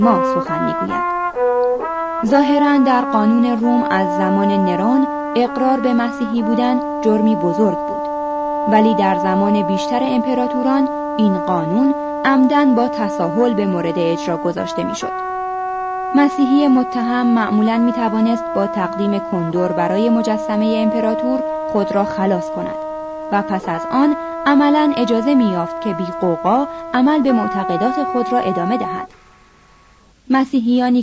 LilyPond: \new Staff \with { instrumentName = "trombone" } { \time 4/4 \tempo 4 = 66 c'8 e'8 f'8 b8 e'8 d'8 cis'4 | d'2 cis'4 d'4~ | d'1~ | d'1 |
e'8 fis'2. e'8~ | e'4. dis'2~ dis'8~ | dis'2 e'2~ | e'2 fis'2 | }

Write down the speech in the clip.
ما سخن می‌گوید. ظاهرا در قانون روم از زمان نرون اقرار به مسیحی بودن جرمی بزرگ بود ولی در زمان بیشتر امپراتوران این قانون عمدن با تساهل به مورد اجرا گذاشته می‌شد. مسیحی متهم معمولا می توانست با تقدیم کندور برای مجسمه امپراتور خود را خلاص کند و پس از آن عملا اجازه میافت که بی قوقا عمل به معتقدات خود را ادامه دهد. مسیحیانی